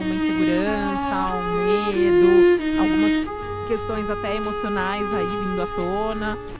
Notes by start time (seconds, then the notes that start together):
0.00 D#4
0.64 C#4
1.29 G#4
1.94 F4
2.59 D#4
3.25 G#4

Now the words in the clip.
uma insegurança, um medo, algumas questões até emocionais aí vindo à tona.